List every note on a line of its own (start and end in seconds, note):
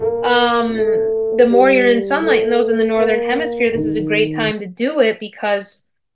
0.00 0.73 A#3
0.76 1.49 A3
1.49 2.22 G3
2.22 2.96 A3
2.96 3.71 A#3
3.74 4.49 D#3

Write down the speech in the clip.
um the more you're in sunlight and those in the northern hemisphere, this is a great time to do it because